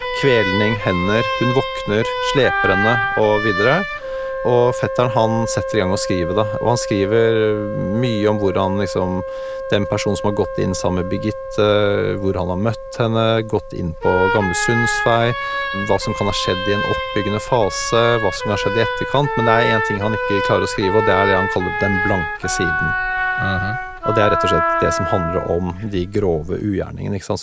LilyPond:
\new Staff \with { instrumentName = "oboe" } { \time 4/4 \tempo 4 = 75 b'4 c''4. b'8 g'4 | d''4 c''2.~ | c''1~ | c''1~ |
c''4. ais'8 gis'4 cis''4 | c''2 cis''4 b'4 | a'4 b'4 a'4 gis'4 | fis'2 e'2 | }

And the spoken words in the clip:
kvelning, hender, hun våkner, sleper henne og videre. Og fetteren han setter i gang å skrive, da. Og han skriver mye om hvordan liksom den personen som har gått inn sammen med Birgitte, hvor han har møtt henne, gått inn på Gamle Sundsvei, hva som kan ha skjedd i en oppbyggende fase, hva som kan ha skjedd i etterkant. Men det er én ting han ikke klarer å skrive, og det er det han kaller den blanke siden. Og det er rett og slett det som handler om de grove ugjerningene ikke sant,